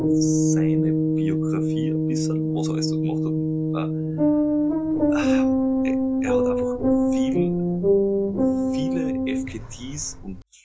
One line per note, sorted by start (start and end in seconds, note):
0.00 4.17 D#3
4.17 4.69 D4
4.69 4.95 D#4
4.98 5.22 D4
5.22 6.26 C4
6.27 6.79 B3
6.82 7.33 C4
7.33 7.82 F3
7.82 8.34 G3
8.37 9.41 C4